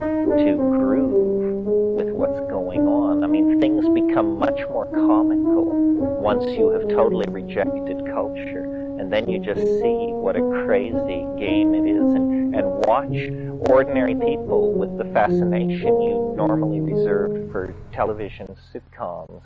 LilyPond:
\new Staff \with { instrumentName = "tuba" } { \time 4/4 \tempo 4 = 110 dis'8 d'8 c'4 g4 gis4 | cis'4 d'4 dis'4 e'4 | cis'4 dis'4 e'8 dis'8 cis'8 b8 | a8 gis8 fis4 cis'2~ |
cis'4 fis8 gis8 ais4 b4 | cis'4 dis'4 c'4 cis'4 | cis4 cis'8 c'8 ais8 gis8 fis4 | f4 ais4 dis4 gis4 | }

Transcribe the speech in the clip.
to groove with what's going on. I mean, things become much more comical once you have totally rejected culture. And then you just see what a crazy game it is and, and watch ordinary people with the fascination you normally reserve for television sitcoms.